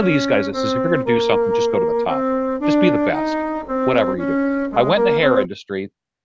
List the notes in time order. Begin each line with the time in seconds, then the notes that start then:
0.00 C#4
0.52 C4
1.05 A#3
2.07 C4
2.60 D4
3.12 D#4
3.67 C4
4.17 C#4
4.71 G#3
4.95 A#3
5.21 C4